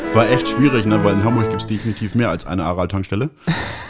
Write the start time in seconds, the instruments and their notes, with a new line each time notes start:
0.00 double bass G#3, cello B3, viola E4, trumpet E5
0.21 trumpet D5
0.42 double bass A3, cello C#4, trumpet C#5
0.64 cello D4, viola A4
0.83 double bass E3, cello E4, viola G#4, trumpet B4
1.27 double bass A2, viola A4, trumpet A4